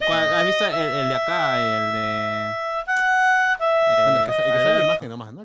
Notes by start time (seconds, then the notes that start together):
0.00 D#5
0.70 E5
2.86 F#5
3.59 E5
4.27 D#5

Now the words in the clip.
eh, ¿cuál- ¿Has visto el, el de acá? El de. eh, Bueno, el que, sa- el que sale Alberto, imagen nomás, ¿no?